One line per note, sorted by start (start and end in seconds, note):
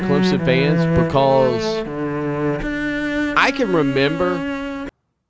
0.00 0.38 F#3
0.38 1.12 E3
1.12 1.85 A3
1.85 2.60 D3
2.61 3.36 D4
3.36 4.86 C#4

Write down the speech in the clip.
Clemson fans because I can remember